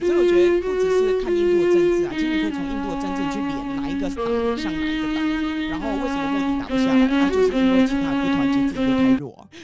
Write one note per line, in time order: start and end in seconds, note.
0.01 0.61 F4
0.61 1.24 F#4
1.26 2.09 F4
2.10 2.50 D#4
2.50 4.17 C#4
4.17 4.57 A#3
4.57 5.80 D#4
5.80 6.64 C#4
6.69 7.09 C4
7.09 7.29 C#4
7.29 7.50 F#4
7.51 7.88 C4
7.88 8.71 C#4
8.75 9.17 C4